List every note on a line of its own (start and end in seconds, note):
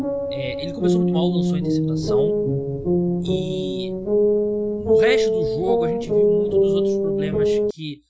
0.00 0.80 C#4
0.80 1.61 F3
1.61 2.02 D#3
2.06 2.45 G#3
2.45 2.85 C#3
2.85 3.25 F3
3.26 4.05 F#3
4.05 4.85 G#3
4.85 5.66 A3
5.66 6.06 A#3
6.08 6.49 G#3
6.50 7.31 G3
7.32 7.71 G#3